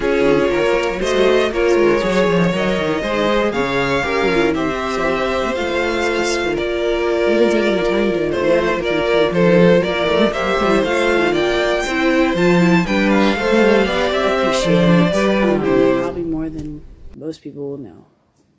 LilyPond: <<
  \new Staff \with { instrumentName = "violin" } { \time 4/4 \tempo 4 = 119 cis''2 dis''4 cis''4~ | cis''4 dis''2 f''4~ | f''4 e''2 f''4~ | f''4 d''2.~ |
d''8 c''4 d''4 c''4 d''8~ | d''8 e''4 f''4 g''4.~ | g''8 a''4 g''8 f''2 | e''4 d''2 c''4 | }
  \new Staff \with { instrumentName = "violin" } { \time 4/4 gis'4 ais'4 c''4 ais'4 | cis''2 c''4 cis''4 | ais'4 c''2.~ | c''4 ais'2.~ |
ais'8 c''4 ais'4 a'4 ais'8~ | ais'8 c''2 d''4 c''8~ | c''4. b'4 c''4 d''8~ | d''8 c''4. b'4 g'4 | }
  \new Staff \with { instrumentName = "viola" } { \time 4/4 f'2 fis'4 f'4 | gis'4 ais'4 gis'2 | g'8 f'8 g'2 f'4~ | f'1~ |
f'1~ | f'8 g'4 f'2 e'8~ | e'8 f'8 e'8 d'4 a'4 g'8~ | g'4 a'8 d'8 g'8 f'8 e'4 | }
  \new Staff \with { instrumentName = "cello" } { \time 4/4 cis'4 ais4 a4 ais8 gis8 | fis8 f8 fis8 dis8 gis4 cis4 | cis'4 c'2 a4~ | a4 ais2.~ |
ais8 a4 ais4 f4 ais8 | a8 ais8 g8 a4 ais4 c'8~ | c'8 f4 g4 a4 b8 | c'4 f4 g4 c4 | }
>>